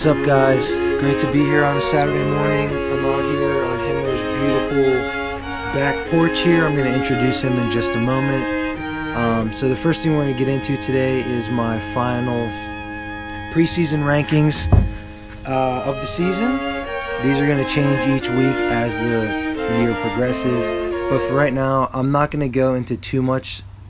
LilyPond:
<<
  \new Staff \with { instrumentName = "violin" } { \time 4/4 \tempo 4 = 89 gis'2 cis''4 dis''4 | cis''2 dis''4 f''4 | fis''4 gis''4 f''4 gis''4~ | gis''4 g''4 gis''2~ |
gis''1~ | gis''2. dis''4 | f''4 g''4 gis''4 f''4 | g''4 f''4 dis''4 cis''4 | }
  \new Staff \with { instrumentName = "violin" } { \time 4/4 f'8 fis'8 gis'4 ais'4 c''4 | gis'4 ais'4 gis'2 | ais'4 gis'2 cis''4 | c''4 ais'4 c''2~ |
c''1~ | c''1 | cis''2 c''4 ais'4~ | ais'4 a'8 ais'8 c''4 ais'4 | }
  \new Staff \with { instrumentName = "viola" } { \time 4/4 cis'8 dis'8 f'8 dis'8 f'8 fis'4 gis'8 | f'2 dis'4 cis'4~ | cis'4 dis'4 cis'8 dis'8 f'4 | dis'1~ |
dis'1~ | dis'2. gis'4~ | gis'4 ais'4 dis'4 f'4 | dis'4. d'8 c'8 f'4. | }
  \new Staff \with { instrumentName = "cello" } { \time 4/4 cis4 cis'8 c'8 ais4 gis4 | cis'4 ais4 c'4 cis'4 | ais4 c'4 cis'2 | dis'4 dis4 gis2~ |
gis1~ | gis1 | cis'4 ais4 c'4 d'4 | dis'4 c'8 ais8 a4 ais4 | }
>>